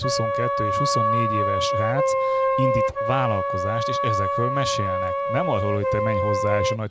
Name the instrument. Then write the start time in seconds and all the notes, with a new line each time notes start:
saxophone
0.00 C#5
1.94 C5
2.93 C#5
5.80 C5